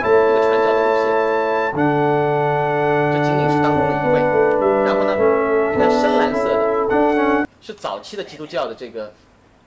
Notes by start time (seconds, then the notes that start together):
0.00 A3 E4 C#5 A5
1.73 D3 D4 A4 F#5
3.45 D4
3.75 C#4
4.02 B3 B4
4.31 A3
4.60 G3 E5
5.17 A3 C#4
5.45 A4
5.75 B3 D4
6.00 G#4
6.31 C#4 E4 A4
6.89 D4 F#5
7.15 C#4